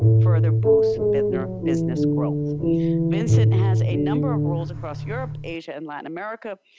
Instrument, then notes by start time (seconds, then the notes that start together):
tuba
0.00 A2
0.63 A3
0.98 G#3
1.30 F#3
1.62 E3
1.94 D3
2.61 E3
3.27 A2
3.90 D3